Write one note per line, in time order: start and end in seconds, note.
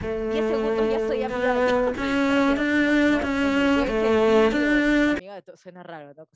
0.02 1.29 A3
1.29 1.93 B3
1.97 2.56 C#4
2.56 3.21 D4
3.22 3.87 C#4
3.87 4.51 A3
4.51 5.16 D4